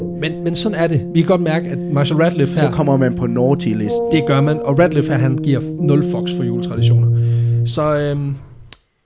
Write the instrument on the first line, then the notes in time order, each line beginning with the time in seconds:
tuba
0.00 F3
3.84 A#3
4.82 D#3
5.77 F3
6.76 A#2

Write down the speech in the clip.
Men, men sådan er det. Vi kan godt mærke, at Marshall Radcliffe Så her... kommer man på naughty-listen. Det gør man, og Radcliffe her, han giver 0 fox for juletraditioner. Så øhm,